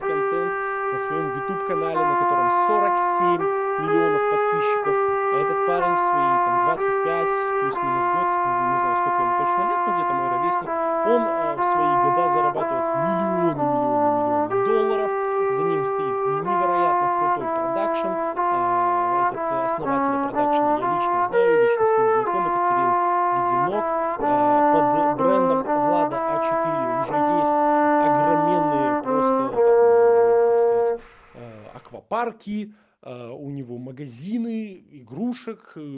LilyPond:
\new Staff \with { instrumentName = "trombone" } { \time 4/4 \tempo 4 = 62 g'2 f'4. g'8 | gis'4 g'4 f'4 g'4 | f'2. e'4 | f'4 e'4 d'4 g'4~ |
g'4 f'4 e'4 f'4 | e'8 cis'8 d'8 f'8 ais'8 a'8 f'4~ | f'8 e'8 d'4 c'8 d'8 e'4 | d'2 c'8 ais4. | }